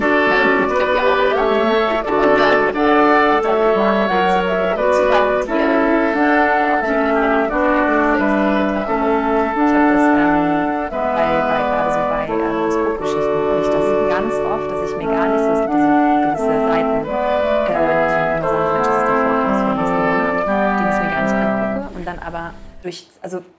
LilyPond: <<
  \new Staff \with { instrumentName = "flute" } { \time 4/4 \tempo 4 = 88 d''2 e''4 d''4 | fis''4 e''4 fis''8 e''8 d''4 | e''4 fis''4 e''4 d''4 | e''2 fis''2 |
e''4 d''4 cis''4 d''4~ | d''2 e''4 fis''4 | e''4 d''4 e''4 c''4~ | c''4 d''2 e''4 | }
  \new Staff \with { instrumentName = "oboe" } { \time 4/4 a'4 b'4 cis''4 a'4 | d''4 cis''2 b'4 | a'2~ a'8 g'8 fis'4 | b'4 a'2. |
b'2 a'2~ | a'1~ | a'4 b'4 gis'4 e'4~ | e'4 a'4 g'2 | }
  \new Staff \with { instrumentName = "clarinet" } { \time 4/4 fis'4. g'4 a'8 fis'4 | a'2 ais'4 fis'4 | e'4 d'4 cis'4 d'4~ | d'4 cis'4 d'2 |
b2 e'4 fis'4~ | fis'2 cis'4 d'4 | c'4 b8 a8 b4 a8 b8 | c'2 b4 g4 | }
  \new Staff \with { instrumentName = "bassoon" } { \time 4/4 d'8 cis'8 b4 a4 d4 | d'4 a8 g8 fis4 b4 | cis'4 d'4 a4 b8 a8 | g4 a4 d'2 |
gis2 a4 d4~ | d2 a4 d'4 | a4 gis4 e4 a4~ | a8 g8 f4 g4 c4 | }
>>